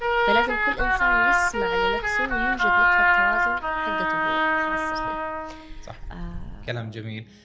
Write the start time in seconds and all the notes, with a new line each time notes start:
0.00 A#4
0.48 G#4
0.78 F#4
0.98 F4
1.53 A#4
2.02 G#4
2.29 F#4
2.58 F4
3.61 D#4